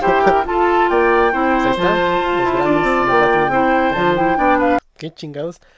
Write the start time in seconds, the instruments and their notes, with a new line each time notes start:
0.00 bassoon E4, clarinet G4, oboe C5, flute G5
0.22 oboe A#4
0.44 clarinet F4, bassoon F4, oboe A4, flute A5
0.89 bassoon A#3, oboe D5, flute G5
1.31 bassoon C4, clarinet E4, oboe C5
1.76 bassoon F3, clarinet F4, flute A5
2.20 bassoon F4
2.44 bassoon E4
2.63 bassoon D4, oboe D5
2.82 bassoon C4
3.07 bassoon A#3, flute G5
3.48 bassoon C4, clarinet E4, oboe C5
3.92 bassoon F3, clarinet F4, flute A5
4.16 clarinet E4, flute G5
4.37 bassoon B3, clarinet D4, oboe D5
4.58 oboe B4, flute F5